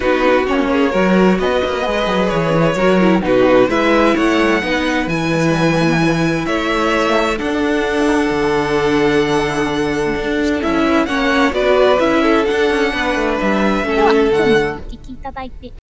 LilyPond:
<<
  \new Staff \with { instrumentName = "violin" } { \time 4/4 \tempo 4 = 130 b'4 cis''2 dis''4~ | dis''4 cis''2 b'4 | e''4 fis''2 gis''4~ | gis''2 e''2 |
fis''1~ | fis''2. e''4 | fis''4 d''4 e''4 fis''4~ | fis''4 e''2 fis''4 | }
  \new Staff \with { instrumentName = "violin" } { \time 4/4 fis'4. gis'8 ais'4 b'4~ | b'2 ais'4 fis'4 | b'4 cis''4 b'2~ | b'2 cis''2 |
a'1~ | a'2.~ a'8 b'8 | cis''4 b'4. a'4. | b'2 a'2 | }
  \new Staff \with { instrumentName = "viola" } { \time 4/4 dis'4 cis'4 fis'2 | gis'2 fis'8 e'8 dis'4 | e'2 dis'4 e'4~ | e'1 |
d'1~ | d'2. e'4 | cis'4 fis'4 e'4 d'4~ | d'2 cis'4 a4 | }
  \new Staff \with { instrumentName = "cello" } { \time 4/4 b4 ais4 fis4 b8 ais8 | gis8 fis8 e4 fis4 b,4 | gis4 a4 b4 e4~ | e2 a2 |
d'2 d2~ | d2 d'4 cis'4 | ais4 b4 cis'4 d'8 cis'8 | b8 a8 g4 a4 d4 | }
>>